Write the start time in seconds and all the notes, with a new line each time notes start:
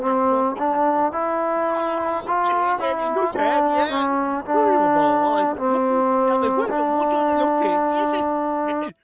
0.00 C4
0.58 D4
1.12 E4
2.27 F4
2.79 E4
3.36 D4
3.89 C#4
4.45 D4
5.57 C4
6.69 D4